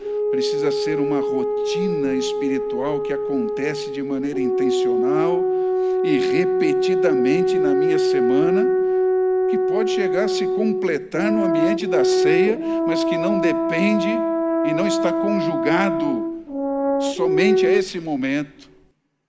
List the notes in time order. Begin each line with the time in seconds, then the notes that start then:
0.00 G#4
4.31 F#4
11.13 E4
11.79 F#4
12.54 E4
16.47 C#4
17.16 F#4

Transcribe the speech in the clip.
precisa ser uma rotina espiritual que acontece de maneira intencional e repetidamente na minha semana, que pode chegar a se completar no ambiente da ceia, mas que não depende e não está conjugado somente a esse momento.